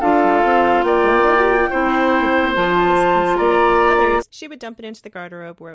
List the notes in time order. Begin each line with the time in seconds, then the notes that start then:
0.00 D4 F4 A4 F5
0.44 C4
0.83 A#3 D5 G5
1.69 C4 E4 C5
2.54 F3 F4 A5
3.36 A#3 D5 A#5